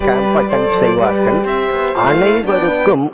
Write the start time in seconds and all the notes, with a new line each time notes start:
0.00 G3 G4 B4 D5
0.48 A4 C5
0.73 F#3
0.98 G3 G4 B4
1.43 C4 C5 E5
1.71 B3
1.95 A3 F4 F5
2.19 E4
2.42 B3 D4 D5 G5
2.67 B4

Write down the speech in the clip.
கேம்ப் அட்டன் செய்வார்கள். அனைவருக்கும்